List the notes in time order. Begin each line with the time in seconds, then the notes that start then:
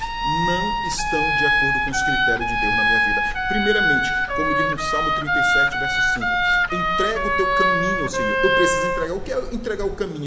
0.00 A#5
0.98 G#5
1.92 F#5
2.40 G#5
3.34 F#5
4.28 C#5
4.77 D#5
5.26 F5
5.71 F#5
6.20 F5
6.68 D#5
7.14 C#5
8.12 C5